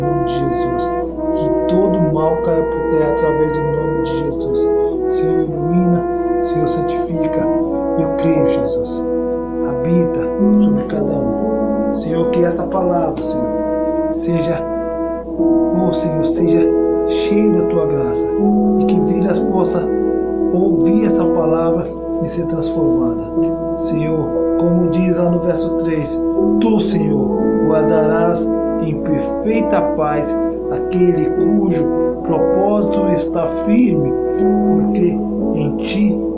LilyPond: \new Staff \with { instrumentName = "horn" } { \time 4/4 \tempo 4 = 55 f'4 dis'4 ais'2 | gis'8 fis'8 f'4. dis'8 cis'4 | b2 cis'4 b8 cis'8 | dis'4 e'4 dis'4 gis'4~ |
gis'4 fis'2 b4 | e'1~ | e'4 a'4 e'8 cis'8 d'8 e'8 | fis'4 b8 cis'8 d'8 e'8 fis'4 | }